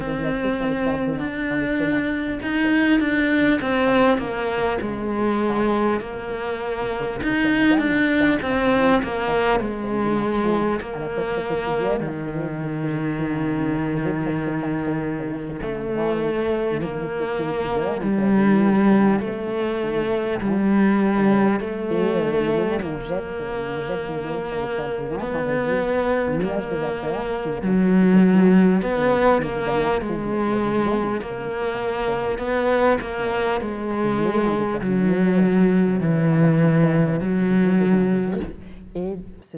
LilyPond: \new Staff \with { instrumentName = "cello" } { \time 4/4 \tempo 4 = 50 c'4 d'4 dis'8 d'8 c'8 ais8 | gis4 ais4 dis'8 d'8 c'8 ais8 | gis4 ais4 dis2~ | dis4 a4 ais4 g4 |
a4 g4 a4 ais4~ | ais4 b4 ais4 fis4 | b8 ais8 gis4 ais4 b8 ais8 | gis4 fis4 e4 fis4 | }